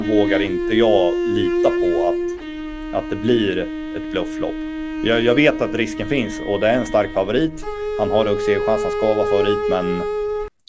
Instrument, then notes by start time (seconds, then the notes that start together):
viola
0.00 D#4
0.47 F4
2.39 D#4
7.62 G#4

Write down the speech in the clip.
vågar inte jag lita på att, att det blir ett blufflopp. Jag, jag vet att risken finns och det är en stark favorit. Han har hög segerchans, han ska vara favorit, men Eh,